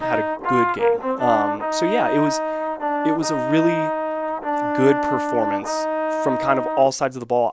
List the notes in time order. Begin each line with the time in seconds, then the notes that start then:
0.00 D#4
0.44 F4
0.78 A#3
1.01 C4
1.19 D4
1.60 D#4
2.80 D4
3.21 D#4
4.42 D4
5.64 D#4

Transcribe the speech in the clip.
had a good game. Um, so yeah, it was it was a really good performance from kind of all sides of the ball.